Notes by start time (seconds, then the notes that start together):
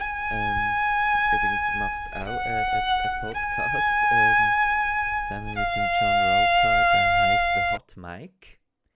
0.00 G#5
2.25 F#5
3.33 G#5
5.56 F5